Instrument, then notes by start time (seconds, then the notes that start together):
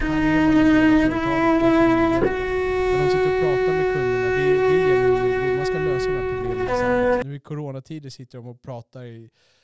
cello
0.01 D#4
1.10 E4
2.24 F#4
6.67 B3